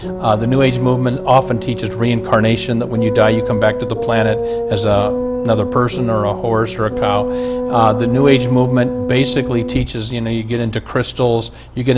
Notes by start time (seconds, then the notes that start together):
0.02 F#3
2.93 B3
3.94 A#3
4.94 B3
5.90 F#3
6.89 B3